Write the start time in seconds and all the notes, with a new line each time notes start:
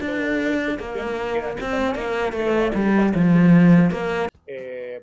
0.00 D4
0.79 A#3
1.60 C4
1.94 A#3
2.32 A3
2.74 G3
3.14 F3
3.90 A#3